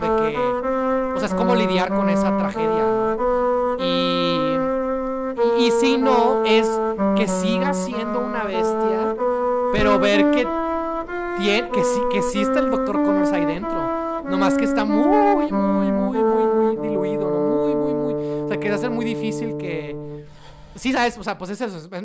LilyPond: \new Staff \with { instrumentName = "bassoon" } { \time 4/4 \tempo 4 = 95 a8 b8 c'4 fis4 g4 | a4 b4 c'2~ | c'8 ais4 a4. g8 fis8~ | fis8 gis4 a4 b4 c'8 |
d'8 e'4 f'4 b4 c'8~ | c'8 d'4 e'4 cis'4 d'8~ | d'8 g4 a4 d4.~ | d1 | }